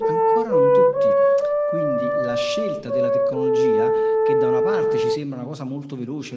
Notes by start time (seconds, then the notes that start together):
0.00 A4
0.49 B4
0.93 C#5
1.40 D5
2.86 C#5
3.32 A4